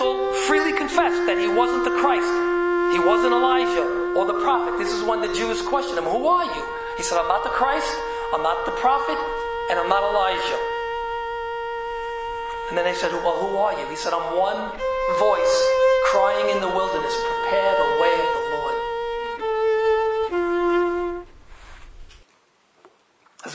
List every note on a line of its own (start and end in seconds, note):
0.00 0.91 G4
0.91 6.44 F4
6.44 14.75 A#4
14.78 16.62 C5
16.62 19.38 A#4
19.39 20.30 A4
20.30 21.22 F4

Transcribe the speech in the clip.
all freely confessed that he wasn't the Christ. He wasn't Elijah or the prophet. This is when the Jews questioned him, Who are you? He said, I'm not the Christ, I'm not the prophet, and I'm not Elijah. And then they said, Well, who are you? He said, I'm one voice crying in the wilderness, Prepare the way of the Lord. As